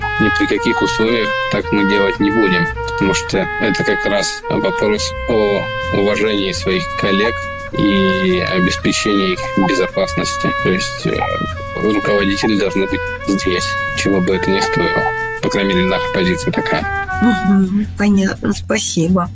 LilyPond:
\new Staff \with { instrumentName = "oboe" } { \time 4/4 \tempo 4 = 109 gis'4 ais'4 c''4 ais'4 | a'4 ais'4 gis'2 | ais'4 c''2. | cis''2 c''4 cis''4 |
dis''4 c''4 cis''2 | dis''4 cis''2 b'4 | cis''2 a'2 | b'2 a'8 g'8 fis'4 | }